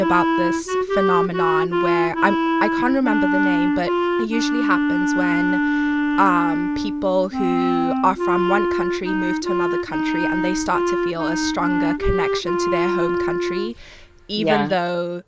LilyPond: \new Staff \with { instrumentName = "clarinet" } { \time 4/4 \tempo 4 = 140 e'4. fis'8 g'4 fis'4 | f'4 e'2 d'4~ | d'4 f'4 d'2~ | d'1~ |
d'4 c'2 f'4~ | f'4 dis'4 f'4 dis'4~ | dis'4 f'4 dis'4 d'4 | g'4 f'2. | }